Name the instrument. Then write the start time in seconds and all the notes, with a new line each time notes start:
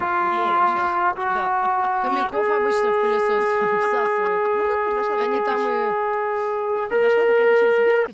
trombone
0.00 F4
1.15 F#4
2.32 G#4
6.90 A#4